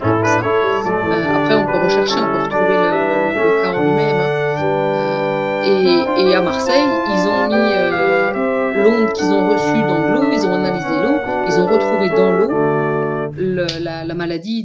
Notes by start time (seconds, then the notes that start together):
0.00 A2 C#4 E4 A4
0.23 D4 B4
0.41 A3 E4 A4 C#5
0.62 G3
0.83 F#3 A3 D5
1.03 E3
1.21 D3 D4 G4
1.46 F#4
1.66 G3 G4 B4
2.08 C#4 E4 A4
2.50 F#3 D4 A4 D5
2.90 G3 B4 E5
3.33 A3 C#4 A4
3.73 D3 D4 F#5
4.56 G3 B4 G5
5.83 C4 E4 C5
6.05 D4 F4
6.25 E4 G4
6.46 C4 E4
6.65 F4 A5
6.89 E4
7.08 D4 D5
7.30 C4
7.50 B3 G4 G5
7.91 G3 B4 F5
8.33 C4 C5 E5
8.73 C#4 E4 A4
9.17 D4 F#5
9.59 D3
9.99 D4
10.20 E5
10.42 F#5
10.63 C#4
10.80 B3 C#4 C#5
11.04 A#3
11.24 B3 D4 F#4
11.47 A3
11.65 G3 B4 E5
12.09 A3 C#4 A4
12.28 G4
12.48 D3 A3 F#4 D5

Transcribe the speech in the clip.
comme ça. après, on peut rechercher, on peut retrouver le, cas en lui-même. Hein. Et, à Marseille, ils ont mis euh, l'onde qu'ils ont reçue dans de l'eau, ils ont analysé l'eau, ils ont retrouvé dans l'eau la, maladie